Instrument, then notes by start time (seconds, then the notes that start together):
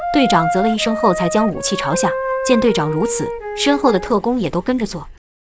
flute
0.00 F5
0.77 D#5
1.53 C#5
1.90 C5
2.65 A#4
3.40 G#4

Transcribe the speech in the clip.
队长啧了一声后，才将武器朝下。见队长如此，身后的特工也都跟着做。